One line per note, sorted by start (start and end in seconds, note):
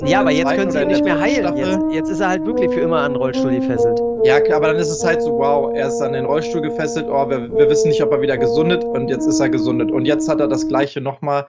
0.01 0.83 C4
0.83 1.66 D4
1.67 2.51 D#4
2.51 3.33 B3
3.33 3.75 C4
3.75 4.17 A#3
4.17 4.99 A3
4.99 7.49 A#3
7.52 8.35 A3
8.36 9.16 A#3
9.16 10.82 D#4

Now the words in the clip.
Ja, aber jetzt können sie ihn nicht mehr heilen. Jetzt, jetzt, ist er halt wirklich für immer an den Rollstuhl gefesselt. Ja, aber dann ist es halt so, wow, er ist an den Rollstuhl gefesselt, oh, wir, wir wissen nicht, ob er wieder gesundet und jetzt ist er gesundet. Und jetzt hat er das gleiche nochmal.